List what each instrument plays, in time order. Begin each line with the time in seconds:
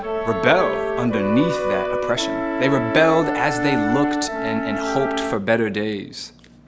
0.00 bassoon A3, clarinet A4, oboe C#5, flute E5
0.56 clarinet G4
1.08 bassoon B3, clarinet F#4, oboe B4, flute D5
2.14 bassoon C#4, clarinet E4, oboe A4, flute E5
3.21 bassoon D4, clarinet D4, flute F#5
4.26 bassoon A3, clarinet C#4, flute E5
4.84 oboe G4